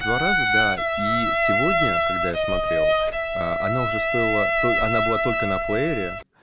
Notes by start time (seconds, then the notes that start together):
0.00 F#5
0.77 E5
2.33 D#5
3.12 E5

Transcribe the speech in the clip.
два раза, да. И сегодня, когда я смотрел, а, она уже стоила, она была только на плеере,